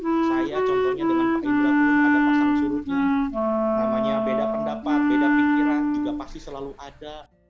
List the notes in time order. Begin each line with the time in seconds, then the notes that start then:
0.00 E4
0.50 F#4
0.96 E4
1.41 D4
2.83 C#4
3.30 A3
4.83 D4